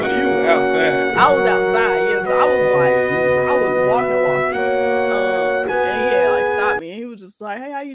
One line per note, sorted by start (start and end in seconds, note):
0.00 1.14 A#3
0.00 1.15 C#4
0.00 1.13 F#4
0.00 2.25 F#5
1.14 2.25 F#3
1.14 6.23 F#4
1.14 2.25 A#4
2.25 4.52 B3
2.25 4.51 B4
2.25 3.95 D#5
3.97 4.52 E5
4.52 5.65 A#3
4.52 5.68 C#5
4.52 5.65 F#5
5.67 6.79 B3
5.67 6.79 B4
5.67 6.79 G#5
6.23 6.79 G#4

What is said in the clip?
Oh, you was outside. I was outside, yeah. So I was Oh, like, yeah, was, I was walking, walking. Um, and he had like stopped me and he was just like, Hey, how you